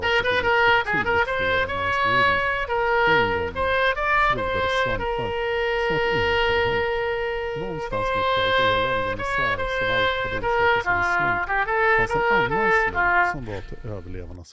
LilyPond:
\new Staff \with { instrumentName = "oboe" } { \time 4/4 \tempo 4 = 144 ais'8 b'8 ais'4 gis'8 ais'8 c''4 | cis''2~ cis''8 ais'4.~ | ais'8 c''4 d''4 c''4. | ais'1~ |
ais'2. c''4~ | c''2 cis''4 c''4~ | c''4 ais'4 f'4. g'8 | a'4 ais'4 a'4 f'4 | }